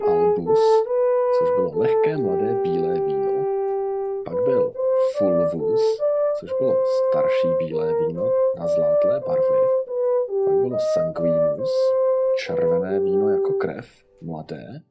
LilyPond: \new Staff \with { instrumentName = "horn" } { \time 4/4 \tempo 4 = 140 gis'4 a'4 b'2 | a'4 g'2.~ | g'2 b'4 c''4 | d''4 a'4 d''4 c''4~ |
c''2 ais'4 c''4 | d''4. c''4. b'4 | g'4 dis''4 d''4 c''4~ | c''4 b'4 g'2 | }